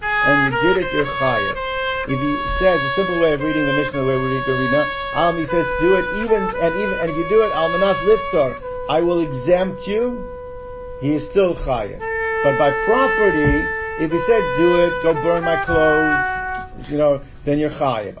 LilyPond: \new Staff \with { instrumentName = "oboe" } { \time 4/4 \tempo 4 = 115 gis'4 ais'8 c''8 cis''4 c''4 | cis''2~ cis''8 c''4 cis''8~ | cis''2~ cis''8 b'4. | a'8 b'4 cis''2~ cis''8~ |
cis''8 b'2.~ b'8~ | b'2. a'4~ | a'2. b'4~ | b'4 a'8 g'8 fis'2 | }